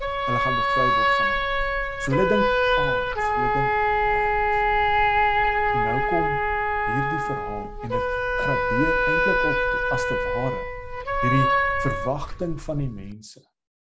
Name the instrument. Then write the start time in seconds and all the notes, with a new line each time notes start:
oboe
0.00 C#5
2.11 B4
3.15 G#4
7.89 B4
11.05 C#5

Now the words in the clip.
hulle gaan bevry word van hulle af. So hulle dink aards, hulle dink wêreld. En nou kom hierdie verhaal en dit gradeer eintlik op as te ware hierdie verwagting van die mense